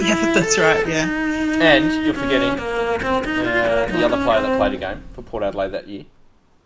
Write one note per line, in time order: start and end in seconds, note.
0.00 0.41 E4
0.41 0.84 A4
0.84 2.14 D#4
2.15 2.57 C#4
2.57 3.01 A#3
3.02 3.24 C4
3.25 3.45 D#4
3.45 3.67 F4
3.67 3.88 A#3
3.89 4.10 D#4
4.10 4.31 C#4
4.33 4.76 C4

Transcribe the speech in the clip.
Yeah, yeah that's right. Yeah. And you're forgetting uh, the What? other player that played a game for Port Adelaide that year.